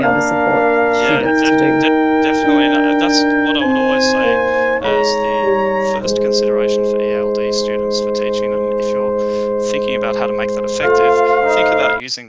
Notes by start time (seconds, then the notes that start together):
0.00 A#3 D4 A#4 F5
1.20 D#4 G5
2.43 D4
3.59 C4 C5 G#5
4.21 A#3
4.80 G#3 C#5 A#5
5.41 G3
6.01 G#3 C5 G#5
10.81 A3 F4 F5
11.43 D#4